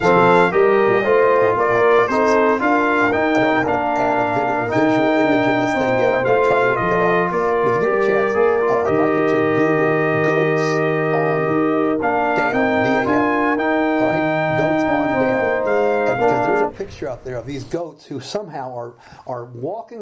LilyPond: <<
  \new Staff \with { instrumentName = "trumpet" } { \time 4/4 \tempo 4 = 115 f''4 dis''2 d''4 | c''4 f''4 g''4 f''4~ | f''4 g''2. | f''4 dis''4 d''2~ |
d''4 dis''2.~ | dis''2. f''4 | g''4 gis''4 g''2~ | g''2 f''2 | }
  \new Staff \with { instrumentName = "horn" } { \time 4/4 a'4 ais'4 c''4 ais'4 | a'4 ais'2.~ | ais'2. c''4~ | c''4 a'4 ais'2~ |
ais'1~ | ais'1~ | ais'1~ | ais'4 c''2 ais'8 gis'8 | }
  \new Staff \with { instrumentName = "trombone" } { \time 4/4 c'4 g'4 f'2 | dis'4 f'4 dis'4 d'4~ | d'4 dis'2. | f'2. g'4 |
gis'8 f'8 g'2.~ | g'2. d'4 | dis'4 f'4 dis'2~ | dis'2. d'4 | }
  \new Staff \with { instrumentName = "tuba" } { \time 4/4 f4 g4 a4 ais4 | c'4 d'4 dis'4 ais4~ | ais4 dis'4 d'4 c'8 ais8 | a4 f4 ais4 g4 |
ais4 dis2.~ | dis2 dis'4 ais4 | c'4 d'4 dis'4 dis4 | dis'8 d'8 c'8 ais8 gis4 ais4 | }
>>